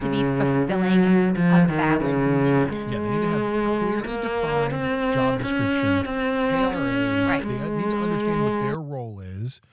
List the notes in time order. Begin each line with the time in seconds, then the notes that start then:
0.01 C#3
0.67 F#3
1.36 F3
1.68 D#3
2.00 C#3
2.69 G#3
4.05 A#3
4.70 C4
5.42 C#4
6.05 C4
6.73 C#4
7.42 G#3